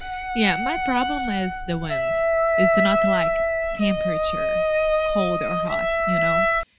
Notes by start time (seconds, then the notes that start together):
0.00 F#5
1.88 E5
3.79 D#5
5.69 E5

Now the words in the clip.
yeah, my problem is the wind. It's not like temperature, cold or hot, you know?